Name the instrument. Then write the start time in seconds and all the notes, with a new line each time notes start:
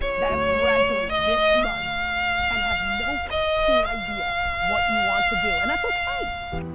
violin
0.01 C#5
1.09 D#5
1.63 F5
3.30 D#5
3.85 F5